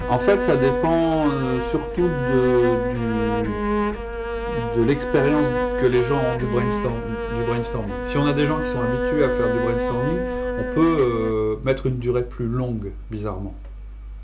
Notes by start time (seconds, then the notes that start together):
0.00 B3
0.98 A#3
2.00 B3
2.95 A#3
3.46 G#3
3.93 A#3
4.92 B3
5.90 A#3
6.40 G#3
6.89 A#3
7.88 B3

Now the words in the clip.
En fait, ça dépend euh, surtout de, du, de l'expérience que les gens ont du, brainstorm, du brainstorming. Si on a des gens qui sont habitués à faire du brainstorming, on peut mettre une durée plus longue, bizarrement.